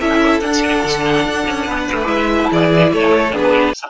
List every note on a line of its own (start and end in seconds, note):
0.00 0.41 C#4
0.00 0.42 E4
0.00 1.66 A4
0.00 0.40 E5
0.40 0.82 D4
0.40 2.04 D4
0.40 2.07 F#5
0.84 1.25 D3
1.25 1.46 D4
1.47 1.68 C#4
1.66 1.88 B3
1.66 2.49 B4
1.91 2.06 A3
2.04 2.48 G#3
2.04 3.29 E4
2.04 2.49 E5
2.51 2.92 E3
2.51 2.92 G#4
2.51 2.93 D5
2.92 3.32 A3
2.92 3.34 A4
2.92 3.34 C#5
3.32 3.74 B3
3.32 3.74 D4
3.32 3.74 G#4
3.32 3.74 B4